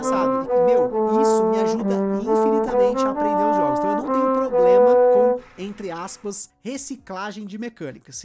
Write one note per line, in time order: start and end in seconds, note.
0.00 0.45 C4
0.45 0.89 B3
0.89 1.79 A3
1.80 2.23 G3
2.23 2.67 A3
2.69 2.92 B3
2.92 3.14 C4
3.14 4.03 D4
4.06 4.49 C4
4.49 5.38 B3